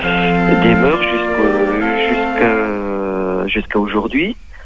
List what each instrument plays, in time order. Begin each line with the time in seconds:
0.00 cello F3, viola C4, violin A4, trumpet F5
0.90 viola A#3, cello A#3, violin F4, trumpet D5
1.39 violin G4
1.79 cello A3, viola C4, violin A4, trumpet F5